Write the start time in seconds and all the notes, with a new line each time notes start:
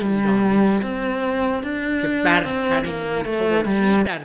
0.00 G3
0.82 C4
1.63 D4
2.44 C4
2.84 A#3
3.25 A3
3.65 G3